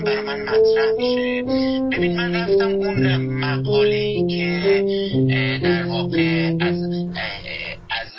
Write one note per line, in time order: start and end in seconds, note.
0.00 0.49 G#3
0.49 0.97 A3
0.97 1.45 B3
1.47 1.95 C4
1.96 2.45 F3
2.46 2.94 G3
2.95 3.65 C3
3.65 4.14 G#3
4.15 4.62 F3
4.62 5.11 G3
5.12 5.60 C3
5.61 6.10 F3
6.11 6.59 E3
6.59 7.08 F3